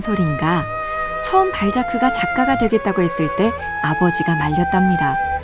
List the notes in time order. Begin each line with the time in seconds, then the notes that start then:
0.02 D#5
1.79 F5
2.71 C#5
3.59 G#5
4.50 G5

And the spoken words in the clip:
소린가? 처음 발자크가 작가가 되겠다고 했을 때 아버지가 말렸답니다.